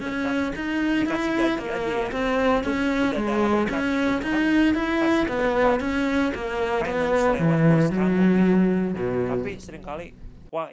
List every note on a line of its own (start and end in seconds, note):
0.00 0.53 C#4
0.56 1.06 D#4
1.06 1.58 E4
1.58 2.11 A#3
2.11 2.63 C4
2.63 3.15 C#4
3.15 3.67 G#3
3.69 4.22 C#4
4.22 4.74 D#4
4.74 5.27 E4
5.28 5.80 B3
5.80 6.32 C#4
6.34 6.85 A#3
6.85 7.38 B3
7.38 7.90 E3
7.90 8.94 F#3
8.94 9.47 B2